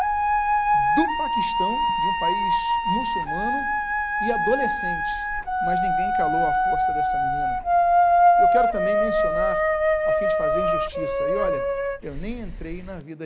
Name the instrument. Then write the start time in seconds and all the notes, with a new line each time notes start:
flute
0.00 G#5
1.07 A#5
3.25 G#5
5.44 F#5
7.62 F5
8.71 D#5
10.92 C#5